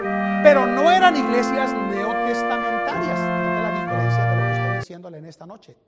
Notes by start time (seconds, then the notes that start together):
0.00 G3 A#3 G4 D#5
0.95 A3 C4 F4 C5
1.94 A#3 D5
2.91 F3 A3 C5
3.84 A#2 A#3 D5
4.37 G4